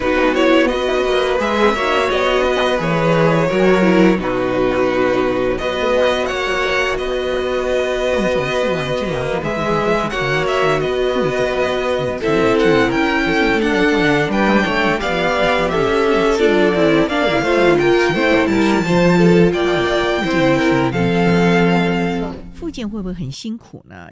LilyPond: <<
  \new Staff \with { instrumentName = "violin" } { \time 4/4 \tempo 4 = 86 b'8 cis''8 dis''4 e''4 dis''4 | cis''2 b'2 | dis''4 fis''4 dis''2~ | dis''4. e''4 fis''8 e''8 dis''8~ |
dis''4. e''8 fis''8 g''4 fis''8~ | fis''8 g''4 f''4 e''4 d''8~ | d''8 f''4 g''4 a''4. | g''2 f''2 | }
  \new Staff \with { instrumentName = "violin" } { \time 4/4 fis'4 b'4. cis''4 b'8~ | b'4 ais'4 fis'2 | b'4 cis''4 b'2~ | b'2~ b'8 cis''4 b'8~ |
b'4. a'4 ais'8 a'4~ | a'8 b'8 cis''8 d''4 a'4.~ | a'8 d''8 c''8 ais'8 c''8 ais'8 c''8 a'8 | d''4 c''8 ais'8 a'2 | }
  \new Staff \with { instrumentName = "viola" } { \time 4/4 dis'8 e'8 fis'4 gis'8 fis'4. | gis'4 fis'8 e'8 dis'2 | fis'1~ | fis'4. gis'4 fis'4.~ |
fis'4. e'2 d'8~ | d'4. g'2 f'8 | e'8 d'16 e'16 f'4 e'4 f'4~ | f'4 e'4 c'2 | }
  \new Staff \with { instrumentName = "cello" } { \time 4/4 b4. ais8 gis8 ais8 b4 | e4 fis4 b,2 | b4 ais4 b2~ | b4 ais8 gis4 ais4 b8~ |
b4. c'4 cis'4 d'8~ | d'8 g8 a8 b4 cis'4 d'8 | c'8 ais8 a8 ais8 a8 g8 f4 | ais4 c'4 f2 | }
>>